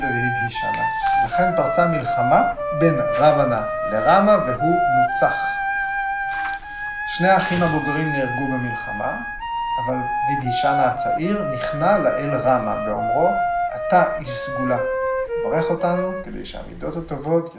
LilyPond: \new Staff \with { instrumentName = "flute" } { \time 4/4 \tempo 4 = 118 g''4 a''4 g''8 f''8 e''4 | f''4 d''2 dis''4~ | dis''4 f''4 g''2~ | g''4 gis''2.~ |
gis''2~ gis''8 ais''4 gis''8~ | gis''8 fis''4 f''8 dis''2~ | dis''4. f''4. dis''4 | cis''4 c''4 ais'4 cis''4 | }